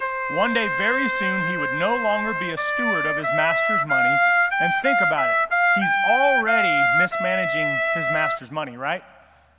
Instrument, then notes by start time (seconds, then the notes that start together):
trumpet
0.00 C5
2.56 D5
3.23 E5
3.89 F5
4.50 G5
4.83 F5
5.16 E5
5.50 F5
5.80 G5
6.45 F5
7.11 E5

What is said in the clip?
One day, very soon, he would no longer be a steward of his master's money. And think about it. He's already mismanaging his master's money, right?